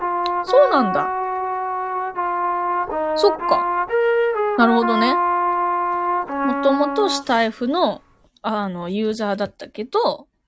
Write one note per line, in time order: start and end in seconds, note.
0.00 0.47 F4
0.47 2.15 F#4
2.15 2.87 F4
2.90 3.39 D#4
3.39 3.88 F4
3.89 4.34 A#4
4.34 4.58 G#4
4.60 4.81 F#4
4.81 6.27 F4
6.28 7.25 C#4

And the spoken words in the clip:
そうなんだ。そっか。なるほどね。もともとスタイフの、あの、ユーザーだったけど、